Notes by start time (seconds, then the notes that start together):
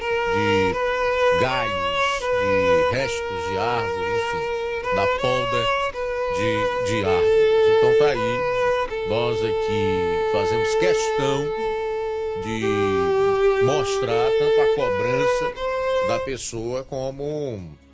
0.00 A#4
0.72 B4
1.48 C#5
2.20 B4
2.97 A#4
4.82 B4
5.18 C#5
5.93 B4
7.03 A4
8.13 B4
8.89 A4
12.60 G4
14.09 A4
14.78 B4
15.56 C5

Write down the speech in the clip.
de galhos, de restos de árvore, enfim, da polda de, de árvores. Então tá aí, nós aqui fazemos questão de mostrar tanto a cobrança da pessoa como